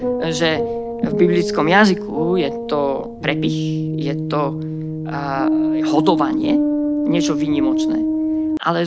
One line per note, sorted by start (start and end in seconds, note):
0.00 0.54 B3
0.55 1.07 A#3
1.07 2.13 G#3
2.13 3.20 A#3
3.20 5.35 D#3
5.35 6.42 D#4
6.42 7.50 D4
7.50 8.57 D#4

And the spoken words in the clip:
že v biblickom jazyku je to prepich, je to uh, hodovanie, niečo vynimočné, ale